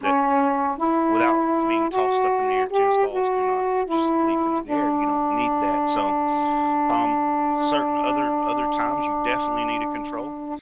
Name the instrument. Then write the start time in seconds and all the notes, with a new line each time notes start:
saxophone
0.01 C#4
0.77 E4
1.90 F#4
2.69 G4
3.10 F#4
3.85 E4
4.64 D4